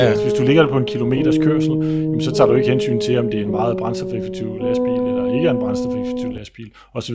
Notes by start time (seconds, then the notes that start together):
0.00 G#3
1.16 D#3
2.30 G#3
3.46 F#3
4.59 B3